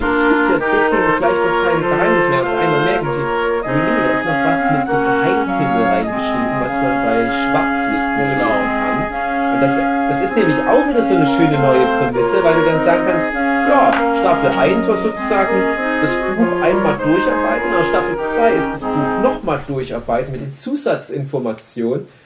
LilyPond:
<<
  \new Staff \with { instrumentName = "flute" } { \time 4/4 \tempo 4 = 99 ais'4. c''8 cis''4 c''4 | f''4 cis''4 dis''4 f''4 | fis''4 f''4 dis''4 f''4~ | f''2 dis''4 f''4~ |
f''4 gis''4 f''2 | cis''4 dis''4 f''2 | dis''2. cis''4 | c''4 ais'2 gis'4 | }
  \new Staff \with { instrumentName = "oboe" } { \time 4/4 f'4 g'8 a'8 ais'4 a'4 | c''4 ais'4 gis'2 | fis'4 cis''4 gis'2~ | gis'1~ |
gis'2~ gis'8 ais'8 c''4 | ais'4. gis'4. ais'4~ | ais'4 gis'2~ gis'8 ais'8 | c''8 gis'4. g'4 dis'4 | }
  \new Staff \with { instrumentName = "clarinet" } { \time 4/4 d'4 dis'4 f'2~ | f'2 dis'4 cis'8 c'8 | cis'2 c'4 cis'4~ | cis'2 c'4 cis'4~ |
cis'4 dis'4 cis'4 c'4 | f'4 dis'4 cis'2~ | cis'4 c'8 cis'8 dis'8 f'16 fis'16 f'4 | dis'4 f'4 dis'8 cis'8 c'4 | }
  \new Staff \with { instrumentName = "bassoon" } { \time 4/4 ais4 dis4 ais4 f4 | a4 ais4 c'4 cis'4 | ais4 fis4 gis4 cis4~ | cis2 gis4 cis'4~ |
cis'4 c'4 cis'4 a4 | ais4 c'4 cis'8 c'8 ais8 gis8 | fis4 gis8 ais8 c'4 f8 g8 | gis4 cis4 dis4 gis,4 | }
>>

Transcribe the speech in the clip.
Und es gibt ja deswegen vielleicht doch keine Geheimnisse mehr. Auf einmal merken die, nee, nee, da ist noch was mit so Geheimtinte reingeschrieben, was man bei Schwarzlicht nur genau. lesen kann. Und das, das ist nämlich auch wieder so eine schöne neue Prämisse, weil du dann sagen kannst, ja, Staffel 1 war sozusagen das Buch einmal durcharbeiten, aber Staffel 2 ist das Buch nochmal durcharbeiten mit den Zusatzinformationen.